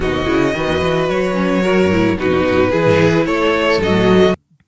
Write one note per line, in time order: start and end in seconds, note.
0.00 0.26 B2
0.00 0.24 D#4
0.00 0.54 F#4
0.00 1.09 D#5
0.24 0.53 C#3
0.24 0.52 E4
0.53 0.80 D#3
0.53 1.33 F#4
0.53 1.62 B4
0.82 1.09 E3
1.09 2.17 F#3
1.09 2.18 C#5
1.33 1.60 C#4
1.62 1.90 F#4
1.62 2.16 A#4
1.91 2.18 E4
2.17 2.71 B2
2.17 2.71 D#4
2.17 2.70 F#4
2.17 3.26 B4
2.70 3.26 E3
2.70 3.80 E4
2.70 3.24 G#4
3.26 3.81 A3
3.26 4.34 A4
3.26 3.80 C#5
3.81 4.34 F#3
3.81 4.34 F#4
3.81 4.34 D#5